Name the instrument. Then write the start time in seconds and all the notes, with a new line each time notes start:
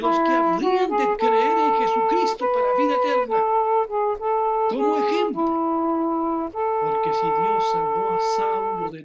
saxophone
0.01 E4
0.60 F#4
0.87 G#4
1.17 A4
2.39 B4
3.27 A4
3.87 G#4
4.19 A4
4.74 G#4
5.31 E4
6.53 A4